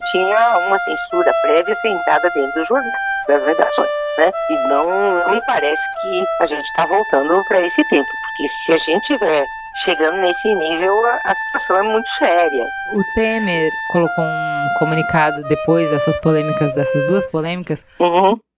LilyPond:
\new Staff \with { instrumentName = "clarinet" } { \time 4/4 \tempo 4 = 111 f''2 e''4 f''4~ | f''4 g''4 d''2 | e''4 f''4 g''4 e''4 | a''1~ |
a''2 g''2 | a''2 g''2 | a''2 f''2~ | f''8 dis''8 d''4 dis''4 c''4 | }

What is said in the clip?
tinha uma censura prévia sentada dentro dos jornais, das redações. Né? E não, não me parece que a gente está voltando para esse tempo, porque se a gente tiver chegando nesse nível, a, situação é muito séria. O Temer colocou um comunicado depois dessas polêmicas, dessas duas polêmicas, uhum.